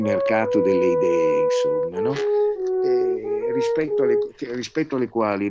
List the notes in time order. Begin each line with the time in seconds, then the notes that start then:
0.00 C#5
0.41 B4
1.93 A4
2.14 G#4
2.55 F#4
3.23 G#4
3.41 A#4
3.86 G#4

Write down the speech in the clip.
mercato delle idee, insomma, no? eh, rispetto, alle, rispetto alle quali